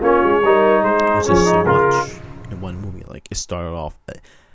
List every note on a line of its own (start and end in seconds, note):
0.00 0.22 A#3
0.00 0.42 C#4
0.00 0.41 F4
0.00 0.83 C#5
0.23 0.43 G#3
0.43 0.82 G3
0.43 1.24 D#4
0.43 0.83 A#4
0.82 1.23 G#3
0.82 2.05 G#4
0.82 1.24 C5
1.24 1.65 F3
1.24 1.45 C#4
1.24 1.65 C#5
1.45 1.65 D#4
1.65 2.06 C#3
1.65 2.07 F4
1.65 2.06 A#4